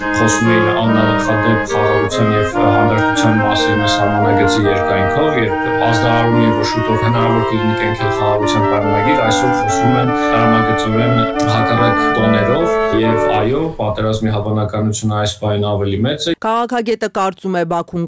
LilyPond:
<<
  \new Staff \with { instrumentName = "flute" } { \time 4/4 \tempo 4 = 143 c''4 cis''4 dis''4 c''4 | ais'8 gis'8 dis''4 f''4 g''4~ | g''4 f''2 dis''4~ | dis''4 g''2 ais''4~ |
ais''2 a''4 g''8 a''8 | ais''4 a''4 g''2 | fis''2 e''4 fis''4 | g''8 fis''8 e''2 d''4 | }
  \new Staff \with { instrumentName = "oboe" } { \time 4/4 gis'2 ais'4 gis'4 | cis''4 c''4 ais'2 | c''2 ais'8 f'8 g'4~ | g'4 ais'2. |
dis''8 cis''8 c''2. | d''8 e''8 f''2 e''4 | d''2 e''4 d''4~ | d''2 cis''4 a'4 | }
  \new Staff \with { instrumentName = "clarinet" } { \time 4/4 dis'4 f'4 dis'2 | g'4 gis'4 f'4 dis'4~ | dis'2 d'4 ais4~ | ais4 dis'2 f'4 |
fis'4 g'4 f'4 g'4 | f'8 g'8 a'4 d'4 a'4~ | a'1 | d'4 b'4 a'8. g'16 fis'4 | }
  \new Staff \with { instrumentName = "bassoon" } { \time 4/4 gis4 f4 g4 gis4 | ais4 c'4 d'4 dis'8 d'8 | c'8 ais8 gis4 ais4 dis4~ | dis2 dis'4 d'4 |
dis'4 e'4 f'4 e'4 | d'4. c'8 b4 cis'4 | d'2 cis'4 d'8 cis'8 | b8 a8 g4 a4 d4 | }
>>